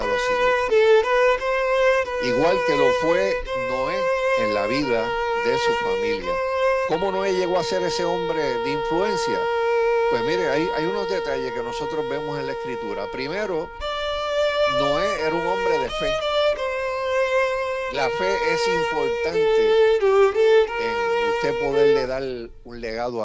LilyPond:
\new Staff \with { instrumentName = "violin" } { \time 4/4 \tempo 4 = 87 b'4 a'8 b'8 c''4 b'4~ | b'4 c''2 ais'4~ | ais'4 c''4 ais'2~ | ais'1~ |
ais'1 | d''2 ais'4 dis''8 d''8 | c''2 ais'2 | a'4 g'8 a'8 ais'4. a'8 | }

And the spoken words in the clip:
de los hijos. Igual que lo fue Noé en la vida de su familia. ¿Cómo Noé llegó a ser ese hombre de influencia? Pues mire, hay, hay unos detalles que nosotros vemos en la escritura. Primero, Noé era un hombre de fe. La fe es importante en usted poderle dar un legado